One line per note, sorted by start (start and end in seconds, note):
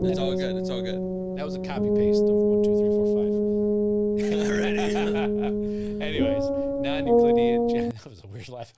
0.00 1.74 F#3
1.74 6.16 G#3
6.18 7.05 C#4
7.05 7.91 A#3